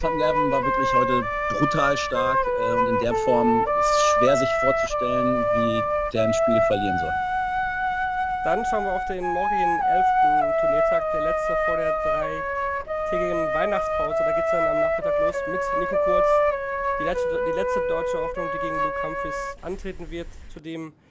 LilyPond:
\new Staff \with { instrumentName = "flute" } { \time 4/4 \tempo 4 = 98 b'4 c''4 d''4. c''8 | b'4 a'4 d''4 e''4 | d''2 e''4 fis''4~ | fis''2. gis''4 |
fis''4 e''4 dis''2 | cis''4 dis''2 e''4~ | e''8 d''8 cis''4 d''4 cis''4 | b'2 cis''2 | }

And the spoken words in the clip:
van Gerven war wirklich heute brutal stark äh, und in der Form ist schwer sich vorzustellen, wie der ein Spiel verlieren soll. Dann schauen wir auf den morgigen 11. Turniertag, der letzte vor der dreitägigen Weihnachtspause. Da geht es dann am Nachmittag los mit Nico Kurz. Die letzte, die letzte deutsche Hoffnung, die gegen Luke Humphries antreten wird. Zudem